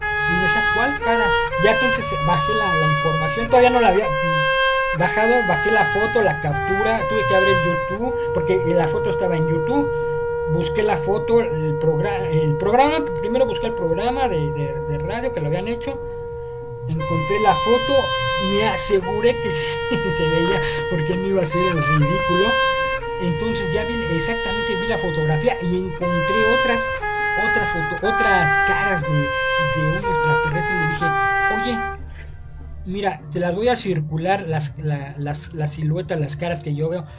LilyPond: \new Staff \with { instrumentName = "oboe" } { \time 4/4 \tempo 4 = 60 gis'4 ais'8 c''8 cis''4. ais'8 | c''4 gis'4. g'8 c''4 | ais'1~ | ais'1~ |
ais'4 c''2 ais'4~ | ais'4. c''16 d''16 c''4 ais'4~ | ais'2 c''4 gis'4 | g'4 c''4 ais'8 gis'8 g'4 | }